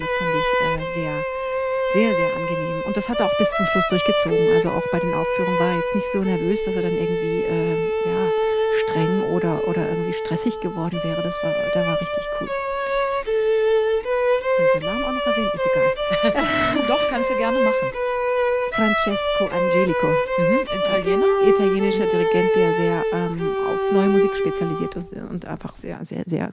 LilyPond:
\new Staff \with { instrumentName = "violin" } { \time 4/4 \tempo 4 = 77 b'4 c''2. | d''8 e''8 d''8 a'8 b'2 | a'1~ | a'2 d''2 |
cis''4 a'4 b'8 c''8 d''4 | c''8 d''8 e''8 d''8 c''4 b'4 | e''8 d''8 c''8 b'8 c''8 d''8 g'4 | a'2 g'2 | }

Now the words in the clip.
Das fand ich äh, sehr sehr, sehr angenehm. Und das hat er auch bis zum Schluss durchgezogen. Also auch bei den Aufführungen war er jetzt nicht so nervös, dass er dann irgendwie äh, ja, streng oder, oder irgendwie stressig geworden wäre. Das war, der war richtig cool. Soll ich seinen Namen auch noch erwähnen? Ist egal. Doch, kannst du gerne machen. Francesco Angelico. Mhm, Italiener? Italienischer Dirigent, der sehr ähm, auf neue Musik spezialisiert ist und einfach sehr, sehr, sehr